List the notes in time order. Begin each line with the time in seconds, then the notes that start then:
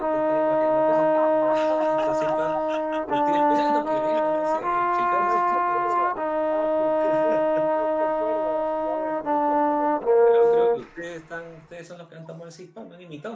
0.00 D#4
3.09 D4
3.84 D#4
4.62 F4
6.16 D#4
9.24 D4
10.02 A#3